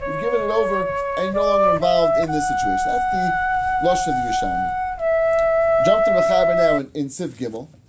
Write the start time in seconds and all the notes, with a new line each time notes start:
0.00 C#5
1.33 D5
1.80 E5
2.26 F#5
4.98 E5